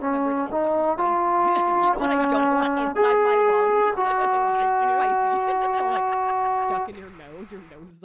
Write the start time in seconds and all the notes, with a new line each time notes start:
0.00 C#4
0.51 D#4
0.97 F4
1.98 C#4
2.95 G#4
3.96 F#4